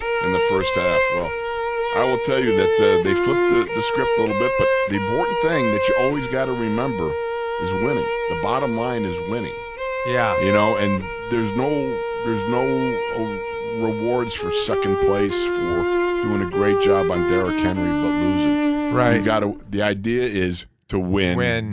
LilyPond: \new Staff \with { instrumentName = "violin" } { \time 4/4 \tempo 4 = 98 ais'4 c''4 ais'2 | a'4 f'4 ais'4 c''4 | ais'4 c''4 ais'2~ | ais'1 |
c''2 ais'2~ | ais'2.~ ais'8 gis'8 | g'4 f'2 g'4 | f'8 dis'8 d'2. | }